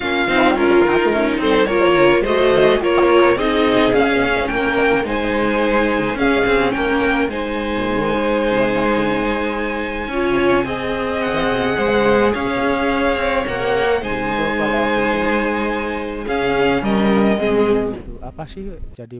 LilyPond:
<<
  \new Staff \with { instrumentName = "violin" } { \time 4/4 \tempo 4 = 107 f''4 ais'4. c''8 cis''4 | dis''4 cis''4 dis''4 f''4 | g''4 gis''2 f''4 | g''4 gis''2.~ |
gis''1 | fis''2 f''2 | fis''4 gis''2.~ | gis''4 f''4 dis''2 | }
  \new Staff \with { instrumentName = "violin" } { \time 4/4 f'2~ f'8 a'8 ais'4 | c''4 ais'4 gis'2 | ais'4 c''2 gis'4 | ais'4 c''2.~ |
c''2 cis''4 dis''4~ | dis''4 c''4 cis''2~ | cis''4 c''2.~ | c''4 gis'4 ais'4 gis'4 | }
  \new Staff \with { instrumentName = "viola" } { \time 4/4 cis'8 dis'8 f'4 dis'4 f'4 | fis'4 f'4 dis'4 cis'4~ | cis'4 dis'2 cis'4~ | cis'4 dis'2.~ |
dis'2 f'4 gis'4~ | gis'1 | ais'4 dis'2.~ | dis'4 cis'2 c'4 | }
  \new Staff \with { instrumentName = "cello" } { \time 4/4 ais8 c'8 cis'8 dis'8 cis'8 c'8 ais4 | a4 ais4 c'4 cis'4 | ais4 gis2 cis'8 c'8 | ais4 gis2.~ |
gis2 cis'4 c'4~ | c'4 gis4 cis'4. c'8 | ais4 gis2.~ | gis4 cis'4 g4 gis4 | }
>>